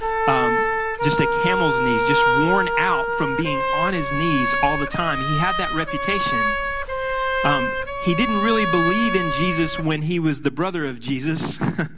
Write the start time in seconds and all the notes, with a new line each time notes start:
0.00 A4
0.98 A#4
3.44 C5
3.91 C#5
4.90 D#5
5.86 C#5
6.88 C5
7.86 C#5